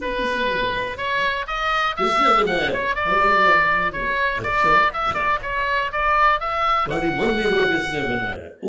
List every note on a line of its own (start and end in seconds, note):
0.01 0.97 B4
0.97 1.46 C#5
1.47 1.96 D#5
1.96 2.45 E5
2.46 2.70 F#5
2.73 2.95 C#5
2.95 3.92 D5
3.92 4.41 C#5
4.43 4.92 D5
4.93 5.13 E5
5.13 5.38 D5
5.42 5.91 C#5
5.92 6.40 D5
6.40 6.89 E5
6.89 8.36 F#5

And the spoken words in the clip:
ने किसी ने बनाया ना किसने बनाया? हमारी मम्मी ने। अच्छा। तुम्हारी मम्मी को किसने बनाया?